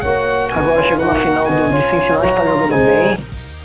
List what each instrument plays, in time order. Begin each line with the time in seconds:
0.00 tuba A#3, trombone F#4, horn C#5, trumpet F#5
0.49 tuba B3, horn B4, trumpet G#5
0.74 tuba C#4, trombone F4
0.98 tuba D#4, trombone F#4, horn A#4, trumpet F#5
1.21 tuba A#3
1.45 tuba B3, horn D#5, trumpet G#5
1.70 tuba C#4, trombone F4, horn C#5
2.20 tuba F#3, trombone F#4, trumpet A#5
2.45 trombone F4
2.68 tuba G#3, trombone D#4, horn C5, trumpet G#5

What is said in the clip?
Agora chegou na final do, de Cincinnati, tá jogando bem.